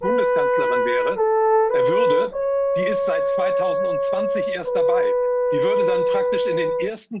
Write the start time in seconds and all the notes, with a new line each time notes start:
0.01 B4
1.16 A4
1.69 B4
2.32 C#5
4.64 B4